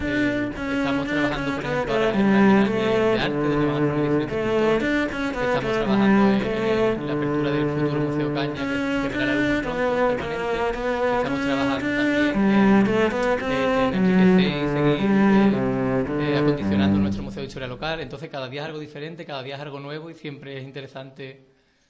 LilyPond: \new Staff \with { instrumentName = "cello" } { \time 4/4 \tempo 4 = 112 d'4 cis'4 d'8 cis'8 b8 a8 | g4 a4 d2 | a4 d'8 cis'8 b8 a8 g4 | a4 d2. |
cis'4 d'4 b4 ais4 | b4 cis'4 d'4 g4 | a8 b8 c'4 fis4 d4 | g4 c4 d4 g,4 | }